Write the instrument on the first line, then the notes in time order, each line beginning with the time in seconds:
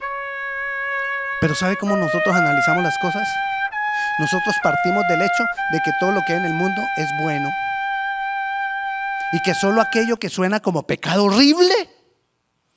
trumpet
0.00 C#5
1.86 D#5
2.32 F5
2.77 G5
3.71 G#5
4.62 F5
5.56 G5